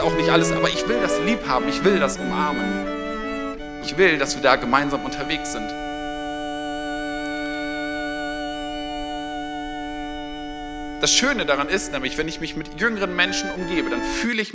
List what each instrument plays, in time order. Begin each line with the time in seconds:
0.00 cello E3, viola E4, violin G#4 B4
0.37 violin C#5
0.72 cello B3, viola D4, violin F#4 D5
1.07 violin G#4
1.41 cello A3, viola C#4, violin A4 E5
1.79 cello G3
2.14 cello F#3, viola D4, violin F#5
2.50 cello G3
2.85 cello A3, violin E5
3.21 viola C#4
3.57 cello D3, viola D4, violin F#5
12.85 cello D4
13.22 violin G5
13.57 cello C#4, viola E4, violin A5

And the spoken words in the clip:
auch nicht alles, aber ich will das lieb haben, ich will das umarmen. Ich will, dass wir da gemeinsam unterwegs sind. Das Schöne daran ist nämlich, wenn ich mich mit jüngeren Menschen umgebe, dann fühle ich